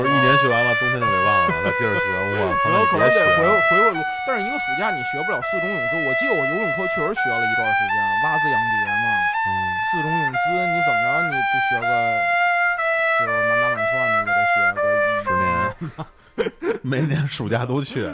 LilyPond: \new Staff \with { instrumentName = "trumpet" } { \time 4/4 \tempo 4 = 122 cis''4 d''4 cis''4 b'4~ | b'4 cis''4 dis''4 e''4 | fis''2. e''4~ | e''2~ e''8 fis''4 g''8 |
a''2 gis''4 a''4~ | a''4 f''2 g''4 | f''2 e''4 d''4 | e''4 f''4 d''4 c''4 | }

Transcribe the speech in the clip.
就是一年学完了，冬天就给忘了，再接着学。我操，可能得回。回回炉，但是一个暑假你学不了四种泳姿。我记得我游泳课确实学了一段时间，蛙姿仰蝶嘛，嗯，四种泳姿，你怎么着你不学个，就是满打满算的也得学个一十年，每年暑假都去。